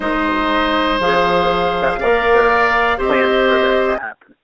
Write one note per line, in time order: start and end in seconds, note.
0.00 0.99 G#3
0.00 1.00 D#4
0.00 1.99 C5
0.00 0.99 D#5
0.99 1.99 F3
0.99 2.00 G#4
0.99 3.00 F5
2.00 2.98 A#3
2.00 2.97 A#4
2.00 2.98 D5
2.97 3.98 C4
2.97 3.97 G4
2.97 3.98 C5
2.97 3.98 D#5